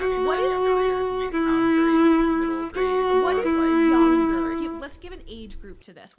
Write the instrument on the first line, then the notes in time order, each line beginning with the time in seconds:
violin
0.00 F#4
1.31 E4
2.75 F#4
3.43 E4